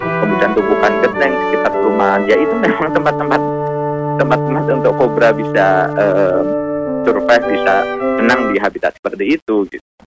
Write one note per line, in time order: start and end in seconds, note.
0.00 0.28 E3
0.00 0.59 E4
0.00 0.28 G4
0.00 0.55 B4
0.28 0.57 F#3
0.28 0.58 F#4
0.55 1.13 G3
0.55 1.14 A3
0.55 1.13 E4
0.55 1.13 C#5
1.13 1.70 F#3
1.13 2.27 D4
1.13 1.71 A4
1.13 1.70 D5
1.71 2.29 G3
1.71 2.27 B4
1.71 2.84 E5
2.27 2.86 A3
2.27 2.85 C#4
2.27 6.27 A4
2.84 6.29 D3
2.84 6.28 D4
2.84 7.41 F#5
6.28 6.85 D4
6.28 7.42 A4
6.28 8.00 D5
6.85 7.42 C4
7.41 8.00 B3
7.41 8.55 G4
7.41 7.98 G5
7.99 8.55 C4
7.99 8.55 C5
7.99 8.55 E5